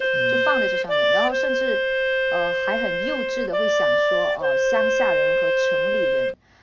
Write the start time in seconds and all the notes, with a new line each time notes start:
0.00 C5
0.88 D5
1.30 C5
3.51 D5
4.40 C5